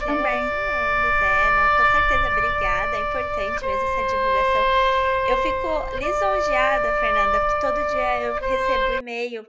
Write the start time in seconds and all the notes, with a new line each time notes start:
0.00 D5
3.62 C5
6.01 D5
8.41 C5